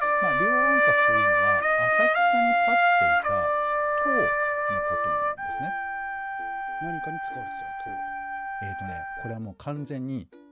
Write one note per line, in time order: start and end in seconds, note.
0.00 1.61 D5
1.61 2.14 D#5
2.14 3.21 F5
3.23 5.36 D5
5.36 9.37 G5